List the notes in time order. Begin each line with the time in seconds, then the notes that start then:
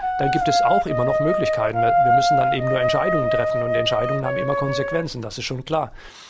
0.00 F#5
0.40 F5
0.86 D#5
1.72 F5
2.56 D#5
4.22 C#5